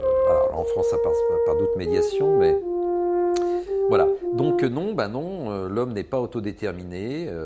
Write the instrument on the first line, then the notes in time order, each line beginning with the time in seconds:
horn
0.00 C5
0.55 A#4
1.83 G#4
2.09 G4
2.61 F4
3.66 G4
4.21 F4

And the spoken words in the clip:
en France ça passe par, d'autres médiations, mais voilà. Donc euh, non, bah non, l'homme n'est pas autodéterminé,